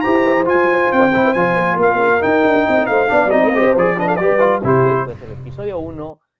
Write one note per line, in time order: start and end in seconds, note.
0.00 0.47 E4
0.00 0.45 G4
0.00 1.78 C5
0.00 0.44 A#5
0.45 1.10 F4
0.45 0.91 F4
0.45 0.92 G#5
0.92 1.34 C4
0.92 1.33 G5
1.14 1.35 E4
1.33 1.75 F3
1.33 2.20 F4
1.33 1.77 G#5
1.75 2.19 A#3
1.75 2.67 A#4
1.75 2.22 F5
2.20 3.07 D#4
2.20 2.44 D#4
2.20 2.86 G5
2.44 2.66 D4
2.67 2.88 C4
2.67 2.89 D#5
2.86 3.10 A3
2.86 3.09 C5
2.86 3.30 F5
3.07 3.32 B3
3.07 3.29 D4
3.07 3.52 D5
3.30 3.76 C4
3.30 3.52 D#4
3.30 3.74 D#5
3.54 3.77 G4
3.54 3.98 C5
3.76 4.18 F3
3.76 3.97 G#4
3.76 3.99 D5
3.97 4.19 D4
3.97 4.07 B4
3.97 4.08 D#5
4.07 4.18 A4
4.07 4.16 F5
4.16 4.62 G3
4.16 4.39 G4
4.16 4.64 B4
4.16 4.59 D5
4.39 4.61 F4
4.63 5.07 C3
4.63 5.07 E4
4.63 5.08 G4
4.63 5.10 C5